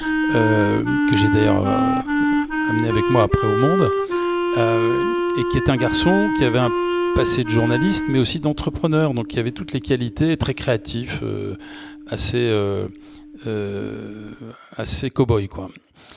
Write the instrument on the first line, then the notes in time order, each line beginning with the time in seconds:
clarinet
0.00 D#4
0.83 D4
1.61 C4
2.04 D4
2.47 D#4
2.87 F4
3.28 G4
4.08 F4
5.74 D#4
6.58 F4
7.42 D#4
8.22 D4